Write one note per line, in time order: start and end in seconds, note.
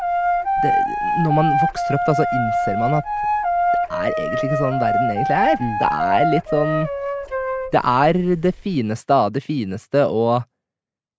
0.00 0.43 F5
0.44 0.84 G5
0.84 1.27 G#5
1.28 1.71 G5
1.74 3.03 F5
3.03 3.43 G#5
3.43 3.86 F5
3.88 4.70 D#5
4.70 5.13 F5
5.14 5.57 G5
5.58 5.98 G#5
5.98 6.41 F5
6.46 6.84 D#5
6.84 7.27 C#5
7.30 7.72 C5